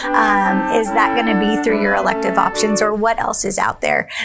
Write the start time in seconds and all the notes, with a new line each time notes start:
0.00 B3 D4 G4 G5
0.41 C4 D#4 A5
0.84 C#4 E4 A4 G5
1.23 D4 F#5
1.48 D4
1.67 G3 B4 E5
1.87 C#4
1.97 B3
2.07 A3 C#4 A4
2.51 D3 F#4 D5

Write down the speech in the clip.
Um, is that going to be through your elective options or what else is out there?